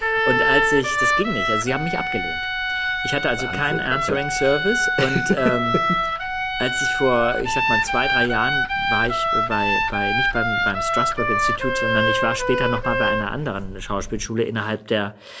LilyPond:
\new Staff \with { instrumentName = "oboe" } { \time 4/4 \tempo 4 = 145 a'2 d''4 e''4 | fis''1~ | fis''4. e''8 fis''2~ | fis''4 e''2 fis''4~ |
fis''2 a''4 g''4 | fis''4 g''4 e''4 a''4 | g''4 f''4 e''4 d''4 | c''2 b'4 c''4 | }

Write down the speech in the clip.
Und als ich, das ging nicht, also Sie haben mich abgelehnt. Ich hatte also keinen Answering Service und ähm, als ich vor, ich sag mal, zwei, drei Jahren war ich bei, bei nicht beim, beim Strasbourg Institut, sondern ich war später noch mal bei einer anderen Schauspielschule innerhalb der,